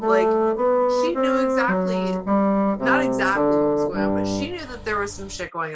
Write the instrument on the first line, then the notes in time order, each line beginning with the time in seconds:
bassoon
0.00 A3
0.56 B3
1.14 C4
1.67 F#3
2.26 G3
2.78 C3
3.34 D3
3.93 G2